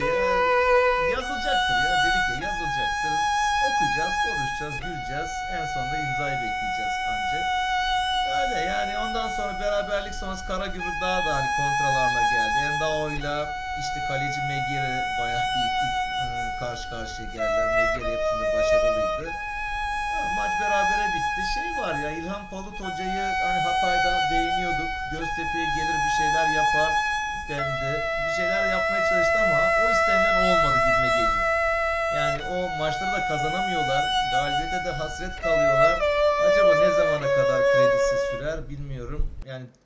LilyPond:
\new Staff \with { instrumentName = "violin" } { \time 4/4 \tempo 4 = 50 b'4 fis''4 gis''2 | fis''1~ | fis''4 gis''2 fis''4~ | fis''2~ fis''8 e''8 dis''4 |
gis''2. fis''4~ | fis''4 gis''2 e''4~ | e''2. fis''4~ | fis''4. e''8 d''4 cis''4 | }